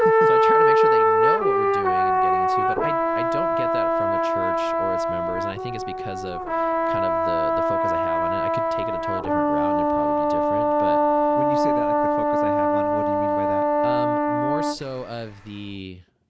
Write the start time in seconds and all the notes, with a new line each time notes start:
0.00 A4
1.41 G4
1.84 F#4
2.79 E4
5.56 F#4
6.46 E4
9.24 D4